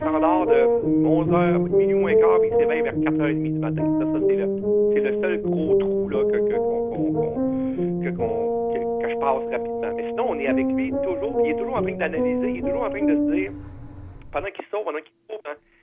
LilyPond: \new Staff \with { instrumentName = "tuba" } { \time 4/4 \tempo 4 = 143 dis'4 ais4 dis4 f4 | g4 a4 ais4 dis4~ | dis4 dis'4 g4 gis4~ | gis4 f8 g4 gis4 ais8~ |
ais8 dis8 ais8 c'4 f4 ais8~ | ais1~ | ais4 c'4 cis'4 ais4 | fis4 b4 cis'4 d'4 | }